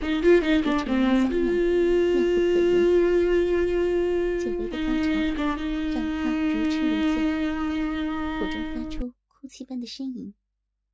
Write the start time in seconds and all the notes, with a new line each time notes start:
0.02 D#4
0.22 F4
0.41 D#4
0.63 D4
0.87 C4
1.30 F4
4.71 D#4
5.37 D4
5.56 D#4